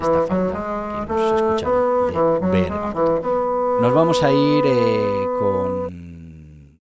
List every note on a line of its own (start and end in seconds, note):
0.00 0.26 E3
0.29 0.52 F#3
0.52 1.06 G#3
1.07 1.61 A3
1.63 2.12 B3
2.12 2.39 E3
2.41 2.67 F#3
2.68 2.93 G#3
2.93 3.20 E3
3.22 5.89 B3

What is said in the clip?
esta fábula que hemos escuchado de Bergamoto. Nos vamos a ir eh, con...